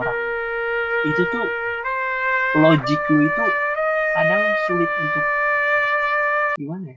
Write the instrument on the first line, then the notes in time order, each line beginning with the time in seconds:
trumpet
0.00 A#4
1.84 C5
2.83 D5
3.75 D#5
4.69 D5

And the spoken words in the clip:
orang ini itu tuh logik lu itu kadang sulit untuk gimana